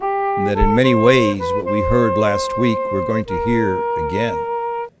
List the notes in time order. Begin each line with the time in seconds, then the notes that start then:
0.00 G4
0.53 A4
0.82 C5
1.38 B4
1.64 C5
3.26 A#4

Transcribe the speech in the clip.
that in many ways what we heard last week we're going to hear again.